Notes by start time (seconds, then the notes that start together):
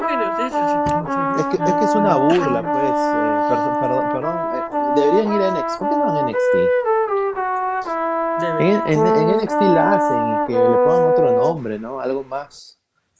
0.00 E4
0.51 D4
1.06 C#4
1.58 D4
2.37 C#4
2.64 D4
4.21 E4
4.71 D4
5.28 E4
5.81 D4
6.32 B4
6.84 A4
7.07 G4
7.35 F#4
7.85 E4
8.94 A3
9.47 D4
10.51 B3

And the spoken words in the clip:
menos eso, sí, en serio. Es que, es que es una burla, pues. eh, perdón, perdón, perdón, eh, deberían ir a NXT. ¿Por qué no en NXT? En, en- en NXT la hacen y que le pongan otro nombre, ¿no? Algo más,